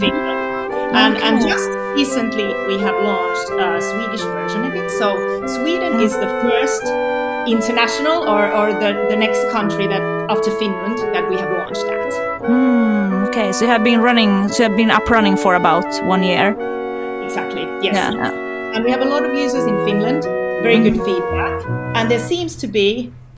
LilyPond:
<<
  \new Staff \with { instrumentName = "trumpet" } { \time 4/4 \tempo 4 = 86 c''4 d''2 e''4 | f''4 e''4 d''4.~ d''16 e''16~ | e''8. fis''4 g''4 e''4 fis''16~ | fis''8. e''4 d''4 cis''4~ cis''16~ |
cis''16 d''8 e''4 fis''4 d''4~ d''16~ | d''8. e''4 fis''4 e''4 fis''16~ | fis''2 e''4 dis''4 | cis''8 dis''16 e''16 dis''4 cis''4 b'4 | }
  \new Staff \with { instrumentName = "horn" } { \time 4/4 g'4. a'8 b'4 c''4~ | c''2~ c''8. b'4 c''16~ | c''4.~ c''16 b'4 a'4~ a'16~ | a'8. b'4 gis'4 a'4~ a'16~ |
a'8. b'4 cis''4 b'4~ b'16~ | b'8. a'2 g'4 fis'16~ | fis'1 | gis'4 fis'4. e'8 dis'4 | }
  \new Staff \with { instrumentName = "trombone" } { \time 4/4 e'4 d'4 g'2 | f'4 g'4 a'8. g'4~ g'16~ | g'8. a'4 d'4 e'4 d'16~ | d'8. b4 e'2 fis'16~ |
fis'8. e'4 cis'4 fis'4~ fis'16~ | fis'8. e'4 d'2 cis'16~ | cis'2. b4~ | b2 ais4 fis4 | }
  \new Staff \with { instrumentName = "tuba" } { \time 4/4 c'4 b4 g4 c'8 b8 | a4 g4 f4 g8. c'16~ | c'8. b8 a8 b4 cis'4 d'16~ | d'8. gis4 e4 a4 gis16~ |
gis16 fis8 gis8 cis'8 ais4 b4~ b16~ | b8. cis'4 d'2 ais16~ | ais2. b4 | e4 fis8 e8 fis8 e,8 b,4 | }
>>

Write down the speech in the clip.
Finland. And, okay. and just recently we have launched a Swedish version of it. So Sweden yeah. is the first international or, or the, the next country that after Finland that we have launched at. Mm, okay, so you have been running, so you have been up running for about one year. Exactly. Yes. Yeah. And we have a lot of users in Finland very mm-hmm. good feedback. And there seems to be